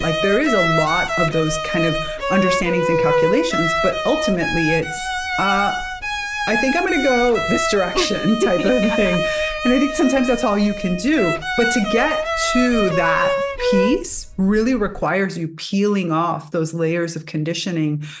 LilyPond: \new Staff \with { instrumentName = "violin" } { \time 4/4 \tempo 4 = 137 dis''4 e''4 fis''8 e''8 dis''4~ | dis''4 cis''4 b'2 | e''4 dis''4 gis''4 fis''4~ | fis''4.~ fis''16 gis''2 fis''16~ |
fis''8. e''4 dis''2~ dis''16~ | dis''1~ | dis''4. e''8 fis''4 dis''4 | e''4 dis''8 cis''4. b'4 | }